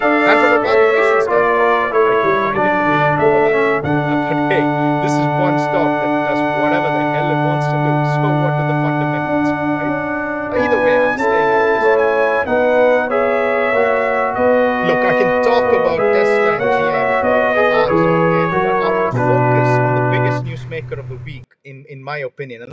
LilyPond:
<<
  \new Staff \with { instrumentName = "trumpet" } { \time 4/4 \tempo 4 = 94 f''4 e''4 d''4 cis''4 | d''4 e''4 fis''2~ | fis''1~ | fis''1~ |
fis''8 gis''4 a''4~ a''16 gis''8. fis''8~ | fis''8 e''2 dis''4.~ | dis''4 e''4 fis''8 e''8 dis''4 | cis''2 b'2 | }
  \new Staff \with { instrumentName = "horn" } { \time 4/4 d''4 cis''4 d''8 ais'8 a'4~ | a'1~ | a'1~ | a'1~ |
a'8 b'4 a'4 cis''4 b'8~ | b'8 cis''2 b'4.~ | b'2 cis''4. b'8~ | b'4 ais'4 fis'2 | }
  \new Staff \with { instrumentName = "trombone" } { \time 4/4 a'4. g'8 f'4 e'4 | d'4. cis'8 d'2~ | d'1~ | d'1~ |
d'4. e'2 dis'8~ | dis'8 gis'4 fis'2~ fis'8~ | fis'4 gis'4 fis'4. gis'16 a'16 | gis'4 fis'8 e'8 d'2 | }
  \new Staff \with { instrumentName = "tuba" } { \time 4/4 d'4 a4 ais4 a8 g8 | fis8 d8 a4 d2~ | d1~ | d2~ d8 d'4 cis'8~ |
cis'8 b4 cis'4 a4 b8~ | b4. ais4 b4.~ | b8 ais8 gis4 ais4 b4 | e4 fis4 b,2 | }
>>